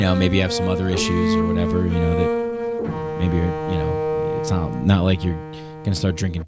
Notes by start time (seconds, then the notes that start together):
0.00 C4
0.45 A#3
0.96 A3
1.91 A#3
2.87 D#3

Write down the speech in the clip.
know, maybe you have some other issues or whatever, you know, that maybe you're, you know, it's not not like you're going to start drinking